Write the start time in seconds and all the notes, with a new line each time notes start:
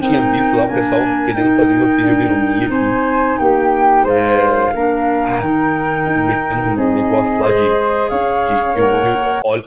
0.00 C4 D#4 A#4 G5
0.67 A#3 D4 G#5
1.33 D#4 G5
2.02 D4
2.69 C4 C5 G#5
3.38 A#3 G4 G5
4.04 G#3 C5 F5
4.73 A#3 D4 A#4
5.40 D#3 D#4 G5
6.05 D#4
6.76 C4 G#4 D#5
7.41 G#3 G#4 C5
8.09 C#4 C#5 F5
8.74 A#3 A#4 F#5